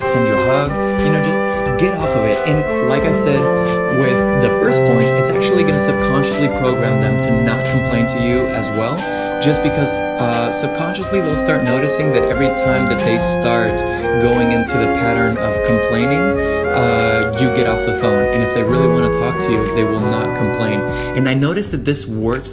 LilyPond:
<<
  \new Staff \with { instrumentName = "trumpet" } { \time 4/4 \tempo 4 = 90 c''4 d''2 e''4~ | e''4 d''2 e''4 | d''4. e''16 f''16 e''2~ | e''4. g''2~ g''8~ |
g''8 dis''2 f''4 gis''8~ | gis''4 g''4 f''4 dis''4 | f''8 dis''8 f''4 fis''4 dis''4 | cis''2 b'2 | }
  \new Staff \with { instrumentName = "horn" } { \time 4/4 g'8 fis'8 b'2 c''4~ | c''2 b'4 c''4 | b'2 g'2~ | g'1~ |
g'4. c''2~ c''8~ | c''4 ais'4 gis'8 ais'8 c''4 | cis''2. b'4~ | b'4 ais'4 fis'2 | }
  \new Staff \with { instrumentName = "horn" } { \time 4/4 c'4 g'2. | a'2 g'2~ | g'4. d'8 c'2~ | c'4. d'2~ d'8~ |
d'8 c'4 g'16 gis'16 g'8 c'4 f'8~ | f'4. dis'8 f'8 g'8 gis'4~ | gis'2 fis'2 | gis'4 fis'8 e'8 d'2 | }
  \new Staff \with { instrumentName = "double bass" } { \time 4/4 c'4 g2 c'8 b8 | a8 g8 f4 g4 c4 | g2 c2~ | c8 c'4 b2~ b8~ |
b8 c'4. ais8 gis8 g8 f8~ | f8 gis8 ais8 c'8 cis'4 gis4 | cis'4 b4 ais4 b4 | e4 fis4 b,2 | }
>>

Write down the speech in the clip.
send you a hug, you know, just get off of it. And like I said with the first point, it's actually to subconsciously program them to not complain to you as well, just because uh, subconsciously they'll start noticing that every time that they start going into the pattern of complaining, uh, you get off the phone. And if they really want to talk to you, they will not complain. And I noticed that this works